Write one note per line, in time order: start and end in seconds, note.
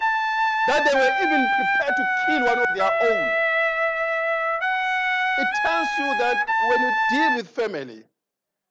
0.00 0.92 A5
0.93 1.85 G5
1.86 2.78 F#5
2.78 4.61 E5
4.61 5.52 F#5
5.52 6.44 G#5
6.47 7.37 A5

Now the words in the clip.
that they were even prepared to kill one of their own. It tells you that when you deal with family,